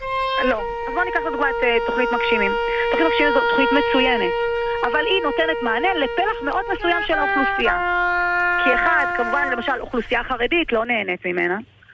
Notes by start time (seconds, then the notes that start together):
0.00 C5
0.57 A#4
6.79 G#4
7.10 G4
7.63 F4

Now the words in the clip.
לא. אז בואו ניקח לדוגמה את uh, תוכנית מגשימים. תוכנית מגשימים זו תוכנית מצוינת, אבל היא נותנת מענה לפלח מאוד מסוים של האוכלוסייה. כי אחד, כמובן, למשל, אוכלוסייה חרדית לא נהנית ממנה.